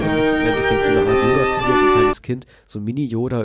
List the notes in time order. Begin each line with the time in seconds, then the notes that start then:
0.00 D#3 D#4 A#4 G5
0.52 D#4 G4
0.81 D4
1.07 C4 D#5 A5
1.61 D4 F#4 D5